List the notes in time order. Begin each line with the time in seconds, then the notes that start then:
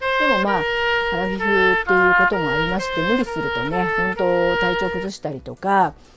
0.00 C5
0.46 A#4
1.38 A4
1.85 F4
2.31 A#4
2.78 C5
3.26 A#4
3.71 A4
4.15 A#4